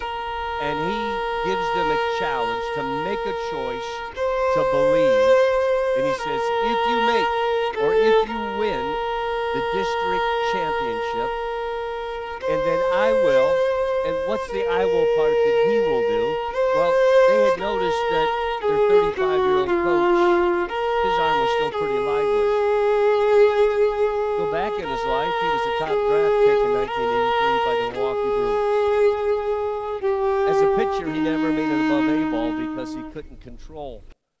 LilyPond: \new Staff \with { instrumentName = "violin" } { \time 4/4 \tempo 4 = 58 ais'1 | c''2 ais'4. a'8 | ais'1 | c''2 ais'2 |
c''4 ais'4 gis'8 fis'8 f'4 | ais'4 gis'2. | ais'4 gis'4 ais'4 gis'4~ | gis'4 g'4 dis'2 | }